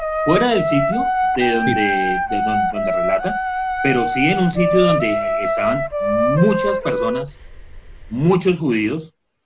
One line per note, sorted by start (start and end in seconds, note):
0.00 0.45 D#5
0.50 0.91 E5
0.91 1.37 F#5
1.39 2.27 G5
2.27 2.72 F#5
2.73 3.18 E5
3.18 4.54 F#5
4.54 4.99 D5
4.99 5.89 E5
5.91 6.36 D5
6.36 6.81 C5
6.82 7.27 B4